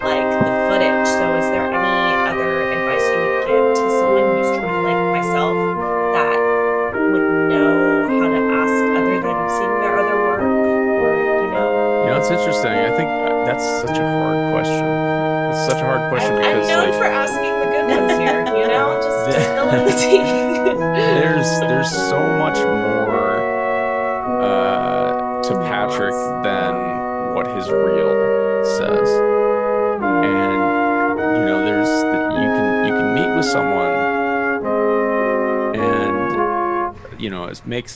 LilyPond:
<<
  \new Staff \with { instrumentName = "trumpet" } { \time 4/4 \tempo 4 = 52 c''4. d''8 dis''4 f''4~ | f''4 d''4 ais'4 c''4 | d''4 dis''4 f''2 | g''2 gis''2 |
fis''2 gis''4 fis''4 | e''4 dis''2.~ | dis''2 f''4 fis''4 | gis''8 fis''8 f''4 dis''4 cis''4 | }
  \new Staff \with { instrumentName = "horn" } { \time 4/4 g'2 c''2 | ais'8 a'8 ais'4 g'4 a'4 | ais'8 gis'8 g'4 c''4 ais'4~ | ais'2 c''4 gis'4 |
cis''4 b'2 ais'8 b'16 c''16 | cis''4 b'2. | cis''4 b'4 ais'2 | gis'2~ gis'8 fis'8 f'4 | }
  \new Staff \with { instrumentName = "trombone" } { \time 4/4 dis'4. f'8 g'4 c'4 | f'2 dis'2 | f'4 dis'2 d'4 | dis'2. e'4~ |
e'4 dis'4 e'8 dis'8 cis'4 | fis'1 | ais'4 gis'4 f'4 dis'4~ | dis'4 cis'4 c'4 cis'8 f'8 | }
  \new Staff \with { instrumentName = "tuba" } { \time 4/4 c'2~ c'8 ais8 a8 g8 | f4 ais4 dis'8 d'8 c'4 | ais4 c'8 ais8 gis4 ais4 | dis2 gis4 cis'8 b8 |
a8. ais16 b4 e4 fis8 gis8 | ais4 b2. | g4 gis4 d'4 dis'4 | c'4 cis'4 gis4 ais8 gis8 | }
>>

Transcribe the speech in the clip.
like the footage so is there any other advice you would give to someone who's trying like myself that would know how to ask Hmm. other than seeing their other work or you know You know, it's interesting. I think uh, that's such a hard question. Mhm. That's such a hard question I'm, I'm because known like for asking the good ones here you know just The- spilling the tea there's there's so much more uh to Patrick than what his reel says. Mm, And you know, there's the, you can you can meet with someone and you know, it makes